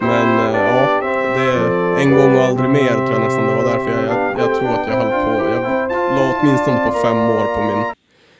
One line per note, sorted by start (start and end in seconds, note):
0.00 0.50 C4
0.00 0.52 E4
0.00 1.53 G4
0.00 0.51 C5
0.50 1.01 B3
0.50 1.03 D4
0.50 1.01 D5
1.01 1.52 C4
1.01 2.05 C4
1.01 1.52 E5
1.53 2.06 F3
1.53 2.05 A4
1.53 2.55 D5
2.05 2.55 G3
2.05 2.55 B3
2.05 4.87 G4
2.55 3.57 C3
2.55 4.07 C4
2.55 4.09 E5
3.59 4.08 C4
4.07 4.34 B3
4.07 4.33 D4
4.07 4.35 F5
4.36 4.61 A3
4.36 4.62 C4
4.36 5.88 G5
4.61 4.87 B3
4.61 4.86 D4
4.86 5.13 C4
4.86 5.10 E4
4.86 6.43 C5
5.10 5.37 D4
5.10 5.36 F4
5.37 5.62 E4
5.37 5.63 G4
5.63 5.89 C4
5.63 5.89 E4
5.88 6.15 F4
5.88 7.94 F4
5.88 6.91 A5
6.16 6.38 E4
6.38 6.63 D4
6.38 7.94 D5
6.66 6.92 C4
6.92 7.94 A#3
6.92 7.94 A#5